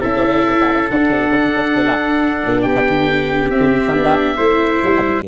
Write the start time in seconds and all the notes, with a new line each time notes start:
0.00 C#4 E4 A4 E5
0.90 D4 F#5
2.62 B3 G4 G5
3.50 C4 E5
3.93 B3 D4
4.36 A3 E4 C5
4.82 G3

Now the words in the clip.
ondoren, eta arazoak egon zitezkeela e, jakinitun izan da, zergatik